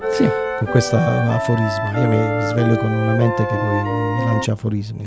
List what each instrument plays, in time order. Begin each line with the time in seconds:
0.00 tuba A3, trombone A4, horn C5, trumpet F#5
0.65 tuba B3, trombone G4, horn D5, trumpet G5
0.93 trombone F#4
1.27 tuba C#4, trombone E4, horn E5, trumpet A5
1.93 tuba D4, trombone A4, horn D5, trumpet F5
2.54 tuba E4, trombone G4, trumpet G5
2.90 horn C5
3.18 tuba F4, trombone F4
3.24 trumpet A5
3.53 tuba D#4
3.84 tuba D4, horn A#4, trumpet A#5
4.15 tuba C4, horn C5